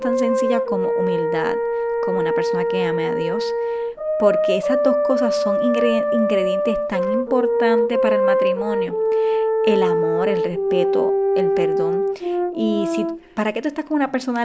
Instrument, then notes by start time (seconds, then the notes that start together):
horn
0.00 C5
0.66 A#4
3.97 D#5
4.62 D5
6.93 C5
7.27 A#4
7.91 C5
8.56 A#4
8.89 A4
10.52 G4
12.20 F4
12.52 E4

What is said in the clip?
tan sencillas como humildad, como una persona que ame a Dios, porque esas dos cosas son ingredientes tan importantes para el matrimonio. El amor, el respeto, el perdón. Y si ¿Para qué tú estás con una persona